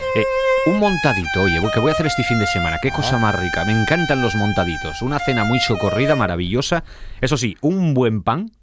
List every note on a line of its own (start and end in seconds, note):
0.00 0.81 C5
0.82 1.22 G#5
1.24 1.63 G5
1.63 2.03 D#5
2.03 2.84 F5
2.86 5.17 G5
5.17 5.73 F5
5.73 6.34 D#5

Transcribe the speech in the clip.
Eh, un montadito, oye, que voy a hacer este fin de semana. Qué cosa más rica. Me encantan los montaditos. Una cena muy socorrida, maravillosa. Eso sí, un buen pan.